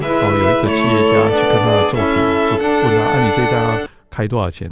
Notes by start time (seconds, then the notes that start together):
0.00 G#3 E4 B4 E5
0.65 A3 A4 C#5
1.29 B3 D4 D5
1.63 G#4
1.94 C#4 E4 A4 E5
2.58 D4 F#5